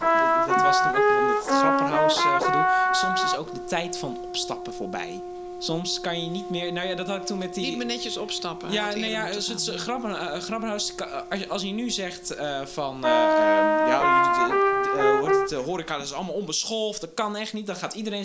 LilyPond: \new Staff \with { instrumentName = "trombone" } { \time 4/4 \tempo 4 = 124 e'4 fis'4 gis'4 cis'4 | dis'8 f'8 fis'2 f'4~ | f'1~ | f'1~ |
f'1~ | f'1~ | f'2. dis'4~ | dis'4 f'4 g'4 gis'8 g'8 | }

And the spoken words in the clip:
dat was toen ook bijvoorbeeld het Grapperhaus eh, gedoe. Soms is ook de tijd van opstappen voorbij. Soms kan je niet meer. Nou ja, dat had ik toen met die. Niet meer netjes opstappen. Ja, eerder ja, dus het gaan. is- Grapper, Grapperhaus, ka- als je, als je nu zegt eh, van, eh, ehm, ja, eh, heet het, horeca dat is allemaal onbeschoft, dat kan echt niet, dan gaat iedereen